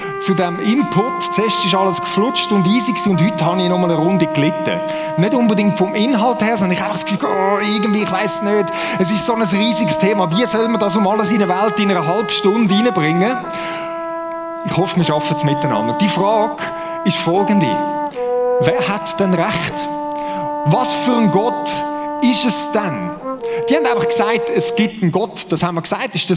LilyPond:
\new Staff \with { instrumentName = "trombone" } { \time 4/4 \tempo 4 = 77 g'4 f'2. | dis'1~ | dis'4~ dis'16 gis'4 e'4.~ e'16~ | e'16 dis'4 e'4 gis'4.~ gis'16~ |
gis'16 fis'4 e'2 d'8.~ | d'4~ d'16 e'4 d'4 b8.~ | b16 e'4 d'2~ d'8.~ | d'4.~ d'16 c'16 ais2 | }